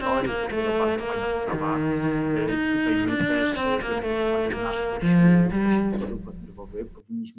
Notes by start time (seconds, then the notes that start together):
0.00 C4
0.25 A#3
0.51 A3
0.98 A#3
1.52 D#3
2.48 D#4
3.08 D4
3.55 C4
3.81 A#3
4.02 A3
4.52 A#3
5.01 F3
5.51 G3